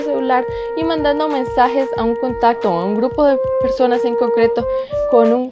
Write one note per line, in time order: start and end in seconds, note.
0.00 3.24 A#4
3.25 3.78 C5
3.78 4.58 A#4
4.58 4.86 C5
4.89 5.38 D5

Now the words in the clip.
celular y mandando mensajes a un contacto o a un grupo de personas en concreto con un